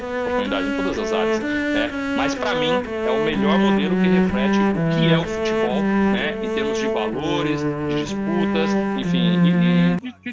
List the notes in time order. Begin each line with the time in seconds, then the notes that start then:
0.00 B3
0.45 C#4
0.96 A3
1.41 D4
1.89 C#4
2.36 B3
2.85 A3
3.35 G3
3.81 F#3
4.30 G3
4.75 E3
5.24 A3
5.70 G3
6.19 A3
7.13 D3
8.06 G3
9.04 F3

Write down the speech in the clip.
oportunidade em todas as áreas, né? Mas para mim é o melhor modelo que reflete o que é o futebol, né? Em termos de valores, de disputas, enfim, e, de,